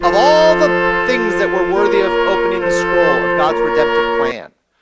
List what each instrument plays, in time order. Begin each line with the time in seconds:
0.00 bassoon F3, clarinet F4, oboe A4, flute C5
1.73 bassoon A#3, oboe A#4, flute C#5
2.59 bassoon F3, oboe A4, flute C5
3.46 bassoon A#3, oboe A#4, flute C#5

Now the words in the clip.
all the things that were worthy of opening the scroll of God's redemptive plan,